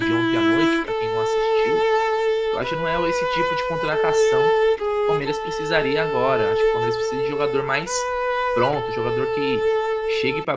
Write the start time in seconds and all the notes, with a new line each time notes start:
0.00 E4
0.87 A4
2.62 B4
3.91 A4
4.78 G#4
5.25 A4
7.85 B4
8.74 A4